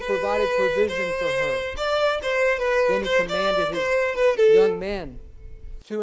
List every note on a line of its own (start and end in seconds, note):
0.00 0.87 B4
0.88 1.75 C5
1.76 2.20 D5
2.22 2.59 C5
2.59 3.02 B4
3.04 3.26 C5
3.29 3.72 D5
3.73 4.15 C5
4.15 4.37 B4
4.37 4.80 A4